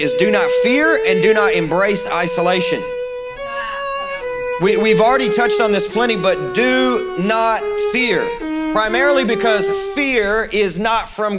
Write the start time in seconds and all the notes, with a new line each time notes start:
0.00 B4
0.82 A4
1.67 B4
3.36 C#5
4.20 B4
4.64 A4
5.05 G#4
5.91 F#4
7.57 G#4
7.98 A#4
8.40 D#4
8.87 F4
9.27 G4